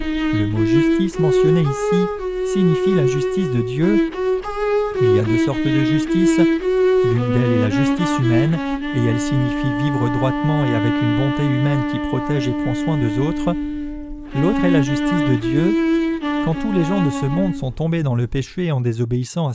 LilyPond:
\new Staff \with { instrumentName = "viola" } { \time 4/4 \tempo 4 = 109 dis'4 e'4 fis'4 gis'4 | fis'2. e'8 fis'8 | gis'4 fis'8 e'8 dis'4 e'4 | fis'4 b4 cis'8 d'8 e'8 cis'8 |
d'1~ | d'1~ | d'2 cis'4 d'4 | e'4. d'8 cis'2 | }